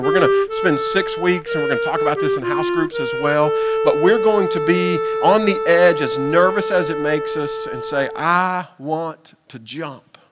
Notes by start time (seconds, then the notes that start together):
0.01 G4
0.47 A4
1.45 A#4
1.94 A4
2.15 G4
2.41 F4
2.91 A#4
3.38 A4